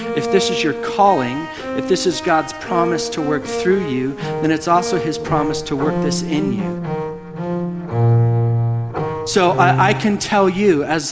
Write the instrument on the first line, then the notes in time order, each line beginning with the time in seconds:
double bass
0.00 A#3
1.06 D#4
1.59 C4
2.12 D#4
2.65 A#3
3.16 C4
3.44 A#3
3.68 G#3
4.21 D#3
4.73 A#3
5.28 D#3
5.83 F3
6.35 G3
6.59 F3
6.85 D#3
7.37 F3
7.90 A#2
8.98 D#3
9.50 C3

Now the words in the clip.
If this is your calling, if this is God's promise to work through you, then it's also His promise to work this in you. So I, I, can tell you, as